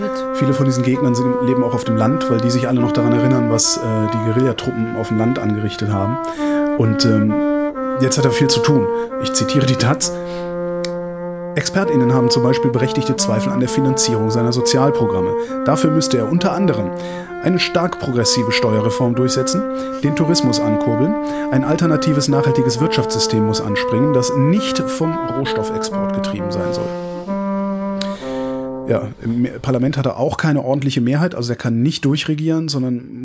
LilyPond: \new Staff \with { instrumentName = "bassoon" } { \time 4/4 \tempo 4 = 66 c'4 b4 c'4 d'4 | e'4 f'4. e'8 d'8 cis'8 | d'8 c'8 ais4 c'4 f4~ | f4 ais4 a8 g8 a4 |
ais4 c'4 f4 f'4 | b4 c'4 d'2 | c'8 ais8 a4 b4 c'8 e'8 | a8 g8 f4 g4 c4 | }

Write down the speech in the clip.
Viele von diesen Gegnern sind, leben auch auf dem Land, weil die sich alle noch daran erinnern, was äh, die Guerillatruppen auf dem Land angerichtet haben. Und ähm, jetzt hat er viel zu tun. Ich zitiere die Taz. ExpertInnen haben zum Beispiel berechtigte Zweifel an der Finanzierung seiner Sozialprogramme. Dafür müsste er unter anderem eine stark progressive Steuerreform durchsetzen, den Tourismus ankurbeln, ein alternatives nachhaltiges Wirtschaftssystem muss anspringen, das nicht vom Rohstoffexport getrieben sein soll. Ja, im Parlament hat er auch keine ordentliche Mehrheit, also er kann nicht durchregieren, sondern